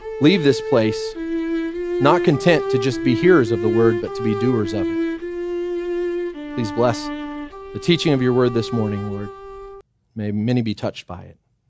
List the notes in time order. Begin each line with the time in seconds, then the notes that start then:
0.00 A4
1.15 E4
1.73 F4
2.31 G4
2.89 E4
3.45 F4
4.06 G4
4.62 E4
5.19 F4
6.34 D4
7.51 G4